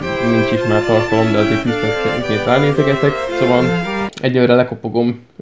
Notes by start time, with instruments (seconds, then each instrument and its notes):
0.00 cello E4, viola G4, violin C5 G5
0.55 viola F4, cello F4, violin A5
0.82 violin D5
1.08 cello C#4, viola E4, violin E5
1.36 violin G5
1.65 cello D4, viola A4, violin D5 F5
1.93 cello C4
2.17 cello B3, viola G4, violin G5
2.47 violin F5
2.74 cello C4, violin C5 E5
3.01 cello A#3
3.28 cello A3, viola F4, violin F5
3.54 cello F3, viola A4
3.82 cello G3, viola G4, violin A#4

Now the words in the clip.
nincs is már tartalom, de azért 10 percenként ránézegetek. Szóval egyelőre lekopogom,